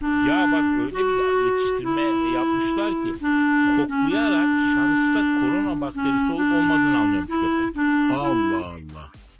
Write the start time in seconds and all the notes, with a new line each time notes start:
0.01 D4
0.91 F#4
1.82 E4
3.20 D4
3.88 C#4
4.09 D4
5.94 C#4
6.35 D4
7.27 E4
7.73 D4
8.20 E4